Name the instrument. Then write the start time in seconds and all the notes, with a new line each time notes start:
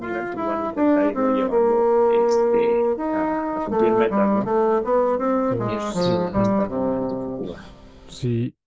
bassoon
0.00 F4
0.36 E4
0.75 D4
1.14 C4
1.50 A#3
2.96 D#4
3.70 A3
4.10 G3
4.44 A3
4.84 B3
5.18 C4
5.59 G#3
5.93 F3
6.32 G3
6.67 C3